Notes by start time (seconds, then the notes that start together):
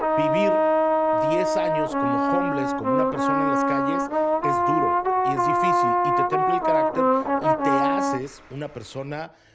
0.00 D#4
1.90 C#4
2.82 C4
3.15 C#4
4.10 D#4
4.41 F4
5.04 F#4
5.36 F4
6.30 F#4
6.61 D#4
6.93 C4
7.25 C#4
7.42 D#4
7.58 C#4